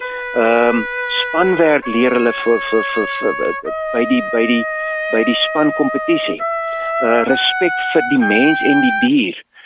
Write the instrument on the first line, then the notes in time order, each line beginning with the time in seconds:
trumpet
0.00 B4
1.82 C#5
3.64 D#5
6.38 E5
7.26 F#5
8.19 G5